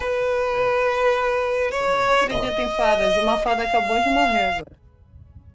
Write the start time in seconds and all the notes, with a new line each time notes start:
0.00 B4
1.71 C#5
2.30 D#5
3.47 F5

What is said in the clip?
É. Também. Não acredito em fadas. Uma fada acabou de morrer agora.